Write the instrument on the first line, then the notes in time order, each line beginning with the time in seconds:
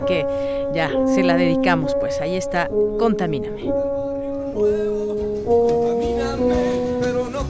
tuba
0.00 C#4
0.90 C4
1.81 C#4
2.70 G#3
3.64 C#4
4.53 G#3
5.45 A#3
6.37 B3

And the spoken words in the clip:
que ya se la dedicamos, pues ahí está Contamíname. Contamíname, pero no